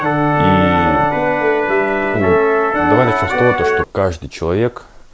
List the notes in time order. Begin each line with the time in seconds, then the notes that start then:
0.00 D3 D4 A4 F#5
0.59 D4
0.83 C#4
1.11 B3 B4
1.40 A3
1.68 G3 E5
2.19 A3 C#4 A4
2.72 D4 F#5
3.03 C#4 E4
3.29 B3 F#4 D5
3.57 A3 C#5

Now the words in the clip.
И ну, давай начнем с того, то, что каждый человек